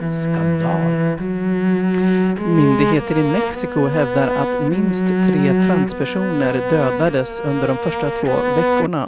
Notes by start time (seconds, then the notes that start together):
0.00 E3
1.18 F#3
2.38 G#3
2.97 A#3
3.53 B3
4.71 F#3
5.88 B3
7.08 A#3
8.26 B3